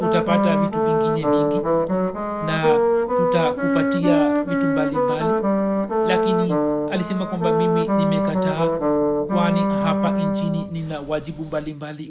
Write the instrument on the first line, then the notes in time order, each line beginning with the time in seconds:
bassoon
0.00 A3
0.25 G3
0.70 A3
1.21 D3
1.62 E3
1.88 F#3
2.13 G#3
2.61 A#3
3.07 B3
3.56 C#4
4.01 D4
4.45 C#4
4.93 B3
5.19 A3
5.41 G3
5.88 A3
6.47 D3
6.92 G#3
7.38 A3
7.86 G3
8.33 F#3
8.55 E3
8.79 D3
9.28 G3